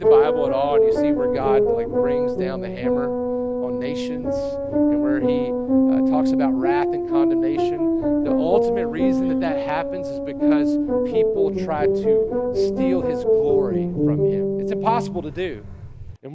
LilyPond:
\new Staff \with { instrumentName = "tuba" } { \time 4/4 \tempo 4 = 127 a8 b8 cis'8 a8 d'8 b8 gis8 ais8 | b4 fis4 b2~ | b4 cis'4 d'4 b4 | c'2 f'4 e'4 |
f'8 e'8 d'8 c'8 ais4 c'4 | cis'2 d'4 b8 a8 | g8 fis8 g8 a8 b8 g8 c'8 b8 | a8 g8 f8 d8 g2 | }